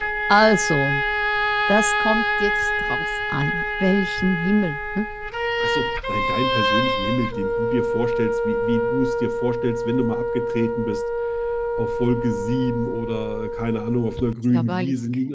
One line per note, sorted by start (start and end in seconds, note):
0.00 5.32 G#4
5.32 5.98 A#4
6.03 7.32 C5
7.32 14.32 A#4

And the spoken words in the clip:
Also, das kommt jetzt drauf an, welchen Himmel. Ne? Achso, nein, deinen persönlichen Himmel, den du dir vorstellst, wie, wie du es dir vorstellst, wenn du mal abgetreten bist auf Wolke 7 oder keine Ahnung, auf einer grünen Wiese liegen.